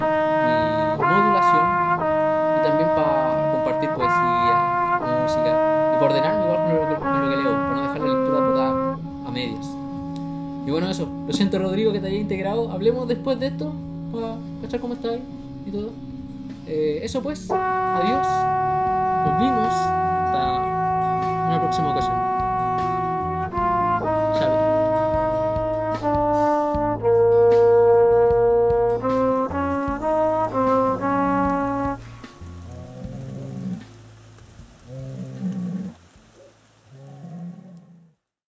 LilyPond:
\new Staff \with { instrumentName = "trombone" } { \time 4/4 \tempo 4 = 60 dis'4 f'4 dis'2 | f'4 dis'2 cis'4 | c'4 cis'2.~ | cis'1~ |
cis'4. fis'2~ fis'8~ | fis'2.~ fis'8 f'8 | dis'2 d'4 ais4~ | ais4 c'8 cis'8 dis'8 c'8 cis'4 | }